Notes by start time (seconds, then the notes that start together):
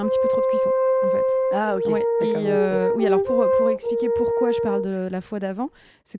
0.00 C5
1.64 A#4
2.42 G#4
2.71 A#4
2.98 G4
3.25 C5
3.82 A#4